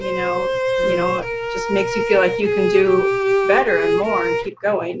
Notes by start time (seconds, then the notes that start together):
0.00 C5
1.21 A#4
2.44 G#4
2.85 G4
3.67 G#4
4.04 A#4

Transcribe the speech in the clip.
You know, mm. you know, it just makes you feel like you can do better and more and keep going.